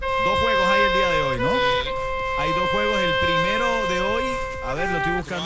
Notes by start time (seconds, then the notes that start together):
0.01 C5
1.38 B4
1.85 C5
4.76 G4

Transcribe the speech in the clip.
Dos juegos hay el día de hoy, ¿no? Hay dos juegos. El primero de hoy, a ver, lo estoy buscando.